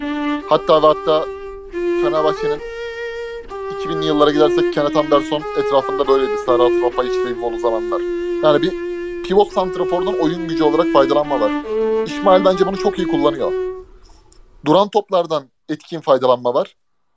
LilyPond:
\new Staff \with { instrumentName = "viola" } { \time 4/4 \tempo 4 = 139 d'4 g'2. | f'4 g'8 a'8 ais'2 | g'2 f'4 dis'4~ | dis'8 gis'4 g'8 gis'4 f'4 |
fis'4 f'2.~ | f'2 fis'2 | e'2 d'4 a4 | d'4 g'8 fis'8 e'4 fis'4 | }